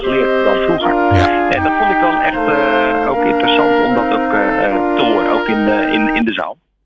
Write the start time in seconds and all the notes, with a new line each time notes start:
0.00 C4 G4 C5 D#5
0.78 D4 F4 A#4 F5
1.19 G#4
1.55 D#4 G4 G5
2.32 A3 C5 F5
3.12 A#3 D4 A#4
3.87 C4 D#4
4.30 A4
4.69 D4 F4 A#4
5.45 D#4 G5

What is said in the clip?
geleerd dan vroeger. Ja. En dat vond ik wel echt uh, ook interessant om dat ook uh, te horen, ook in, in, in de zaal.